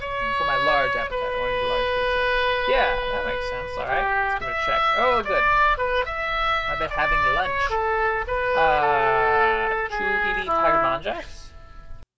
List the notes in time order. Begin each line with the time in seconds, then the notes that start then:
0.00 C#5
1.10 B4
3.87 G4
4.40 E5
5.24 D5
5.77 B4
6.05 E5
6.90 D5
7.42 C#5
7.69 A4
8.27 B4
8.81 A4
9.90 G#4
10.46 E4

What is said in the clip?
for my large appetite, I want to eat a large pizza. Yeah, that makes sense. All right, let's give it a check. Oh, good. Are they having lunch? Uh, chu ili tagmanjas?